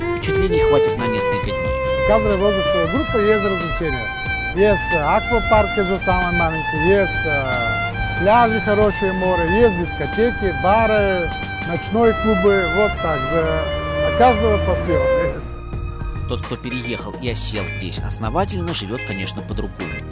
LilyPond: \new Staff \with { instrumentName = "violin" } { \time 4/4 \tempo 4 = 125 f'8 g'8 a'4 b'4 c''4~ | c''4 d''4 e''2 | g''4. a''4 f''4.~ | f''8 g''4 a''4 g''4 f''8~ |
f''8 g''2 a''4.~ | a''8 g''2.~ g''8~ | g''4 e''4 f''4 e''4 | d''2. c''4 | }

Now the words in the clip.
Впечатлений хватит на несколько дней. Каждая возрастная группа есть развлечения. Есть аквапарки за самые маленькие, есть пляжи, хорошие море, есть дискотеки, бары, ночные клубы. Вот так, за, на каждого пасье. Тот, кто переехал и осел здесь основательно, живет, конечно, по-другому.